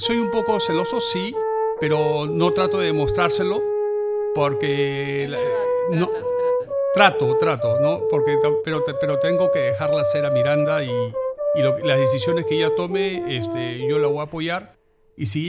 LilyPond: \new Staff \with { instrumentName = "horn" } { \time 4/4 \tempo 4 = 135 ais'2. a'4 | ais'4 gis'2.~ | gis'1 | b'4. a'8 b'4 cis''4 |
a'4 d''4 a'4. b'8 | cis''2 d''2~ | d''8 b'8 c''8 d''4 c''4 b'8 | a'4 g'8 f'8 e'4 a'4 | }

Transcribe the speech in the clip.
soy un poco celoso, sí, pero no trato de demostrárselo porque Es verdad, no, tratas, tratas. trato, trato, ¿no? Porque, pero, pero tengo que dejarla ser a Miranda y, y lo las decisiones que ella tome, este, yo la voy a apoyar. Y si